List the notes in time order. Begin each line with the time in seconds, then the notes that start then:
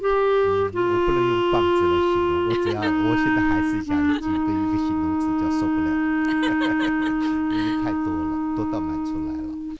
0.00 G4
0.73 F4
2.77 D#4
3.86 D4
4.18 D#4